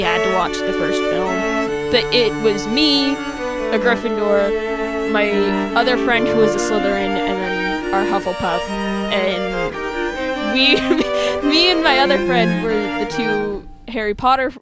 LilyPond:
<<
  \new Staff \with { instrumentName = "violin" } { \time 4/4 \tempo 4 = 142 e''4 d''2 e''4 | fis''1~ | fis''4 e''2.~ | e''2~ e''8 d''4 f''8~ |
f''4. g''4 ais''4.~ | ais''2 f''4 g''4~ | g''2 d''4 dis''4 | f''8 g''8 gis''4 f''4 g''4 | }
  \new Staff \with { instrumentName = "violin" } { \time 4/4 cis''4 a'2.~ | a'1 | b'4. a'2~ a'8~ | a'8 ais'4 a'8 g'8 f'4.~ |
f'8 ais'2. d''8~ | d''8 dis''4. d''8 c''8 ais'4 | c''8 d''8 dis''4 d''4 c''4~ | c''2 ais'2 | }
  \new Staff \with { instrumentName = "viola" } { \time 4/4 a'4 fis'2 cis'4 | d'1~ | d'2. cis'4~ | cis'8 d'4 cis'4 a4 ais8 |
c'8 d'4 dis'4 f'4 ais'8~ | ais'2~ ais'8 gis'8 g'8 f'8 | dis'8 d'8 c'4 g'2 | f'4. dis'8 d'4 ais4 | }
  \new Staff \with { instrumentName = "cello" } { \time 4/4 a4 d'2 a4 | d2. d'8 cis'8 | b8 a8 g8 a2~ a8~ | a8 g4 a4 d4 d'8~ |
d'8 ais4 dis'4 d'4 ais8~ | ais8 g4 gis8 ais4 dis'8 d'8 | c'2 b4 c'8 ais8 | a8 g8 f4 ais4 dis4 | }
>>